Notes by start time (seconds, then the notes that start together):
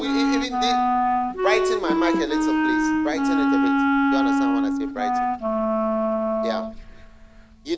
0.00 C#4
0.48 B3
1.34 F#4
1.82 E4
2.26 D#4
3.12 C#4
4.94 B3
5.39 A3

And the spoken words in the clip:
we, even the, brighten my mic a little, please. Brighten it a bit. Do you understand when I say brighten? Yeah. You